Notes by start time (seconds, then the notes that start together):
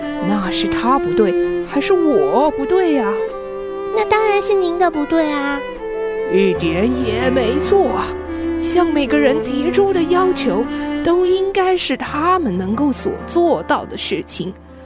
0.00 D4
0.45 E4
0.83 F4
1.70 G4
2.47 A4
3.31 G4
4.94 B4
5.79 A4
6.62 F#4
8.26 E4
9.06 A3
9.44 B3
9.88 C#4
10.67 D4
11.11 F#4